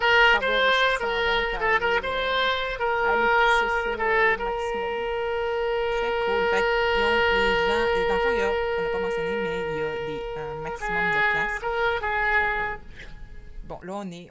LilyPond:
\new Staff \with { instrumentName = "oboe" } { \time 4/4 \tempo 4 = 150 ais'4 c''4. ais'4. | a'8 ais'8 c''2 ais'4~ | ais'2 a'4 ais'4~ | ais'1~ |
ais'1~ | ais'1~ | ais'2. gis'4~ | gis'4 ais'4 gis'2 | }